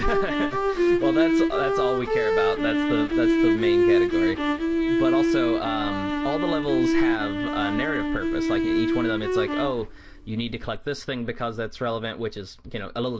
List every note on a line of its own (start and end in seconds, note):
0.00 0.26 G4
0.27 0.51 D4
0.51 0.76 G4
0.76 1.00 F4
1.00 1.51 E4
1.51 2.02 G4
2.06 2.56 A4
2.56 3.08 D4
3.10 3.58 E4
3.58 4.09 F4
4.10 4.35 E4
4.36 4.58 D4
4.58 5.61 E4
5.63 6.66 D4
6.68 7.18 E4
7.18 8.20 D4
8.20 9.22 E4
9.22 9.46 F#4
9.46 9.72 D4